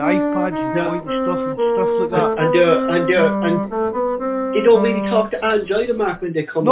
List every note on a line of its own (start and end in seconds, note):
0.00 0.50 D4
0.50 1.02 D#4
1.06 1.56 C4
1.56 2.09 A#3
2.10 2.36 A3
2.38 2.64 B3
2.64 3.15 C4
3.15 3.68 G3
3.69 3.92 A3
3.92 4.18 B3
4.18 4.71 C4
4.73 5.26 G3